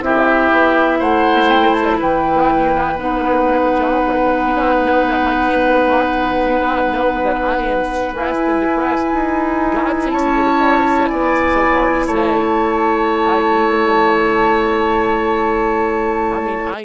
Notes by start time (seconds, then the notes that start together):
0.00 C4 E4 G4 E5
0.51 B3
0.98 A3 C5 F#5
1.49 G5
1.73 A5
1.99 E3 B4 G5
2.97 B3 D#4 F#5
8.14 E4 G#5
9.12 D#4
10.10 C#4 C#5 A5
11.07 B3 D5 G#5
12.06 A3 C#5 A5